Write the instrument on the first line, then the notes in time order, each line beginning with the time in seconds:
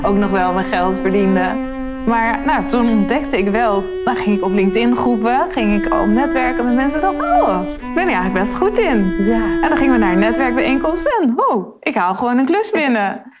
viola
0.00 C4
2.23 C#4
3.35 F#4
5.57 E4
6.67 D4
7.80 B3
8.90 E4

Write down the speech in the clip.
ook nog wel mijn geld verdiende. Maar nou, toen ontdekte ik wel, dan ging ik op LinkedIn groepen, ging ik al netwerken met mensen. En dacht, oh, ik ben hier eigenlijk best goed in. Ja. En dan gingen we naar een netwerkbijeenkomst en oh, ik haal gewoon een klus binnen.